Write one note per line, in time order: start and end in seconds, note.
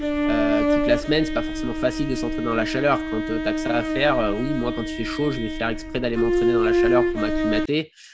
0.00 1.02 D4
1.03 6.11 D#4
6.14 7.15 F4
7.15 7.65 D#4